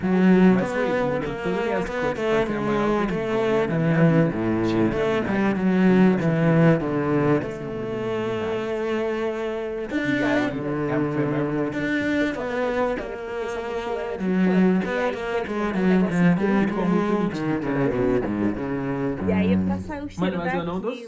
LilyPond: \new Staff \with { instrumentName = "cello" } { \time 4/4 \tempo 4 = 97 fis4 b4 ais4 b8 a8 | gis4 a4 e4 a,4 | a8 g8 fis4 e4 d4 | a1 |
d'4 d2 d'4 | b4 ais2 fis4 | b8 ais8 gis8 fis8 f8 g8 gis4 | dis8 cis8 b,8 gis,8 cis4 fis,4 | }